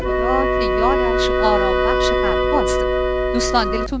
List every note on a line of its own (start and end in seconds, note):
0.00 3.86 B3
0.00 3.86 F#4
0.00 3.86 B4
0.00 3.86 D#5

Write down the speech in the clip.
خدا که یادش آرام بخش قلب هاست. دوستان دلتون